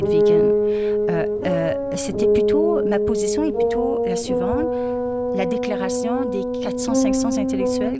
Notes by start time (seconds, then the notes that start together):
0.00 G#3
1.41 C#4
2.13 G#3
3.53 A#3
4.27 B3
6.88 C4
7.58 B3